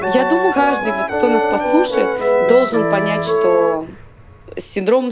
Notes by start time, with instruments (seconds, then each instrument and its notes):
0.00 tuba F#3, trombone F#4, horn C#5, trumpet A5
0.55 tuba B3, horn D5, trumpet G#5
0.82 tuba C#4, trombone E4, horn E5
1.09 tuba D4, trombone D4, horn A4, trumpet F#5
1.37 tuba C#4
1.60 tuba B3, horn B4, trumpet G5
1.89 tuba A3, trombone C#4, trumpet F#5
2.16 tuba G#3, trombone B3, trumpet E5
2.44 tuba F#3
2.71 tuba E3, trombone E4, horn A4, trumpet D5
2.98 horn G#4
3.25 tuba A3, horn A4, trumpet C#5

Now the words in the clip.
я думаю, каждый, вот кто нас послушает, должен понять, что с синдромом